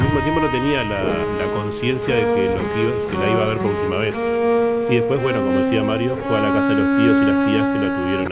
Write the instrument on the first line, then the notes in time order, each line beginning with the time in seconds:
double bass
0.00 D#4
1.07 G#3
2.07 A#3
2.60 G#3
3.12 F#3
3.63 G#3
4.13 A#3
5.15 C4
6.19 C#4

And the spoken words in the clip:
mismo tiempo no tenía la, la conciencia de que, lo que, iba, que la iba a ver por última vez. Y después, bueno, como decía Mario, fue a la casa de los tíos y las tías que la tuvieron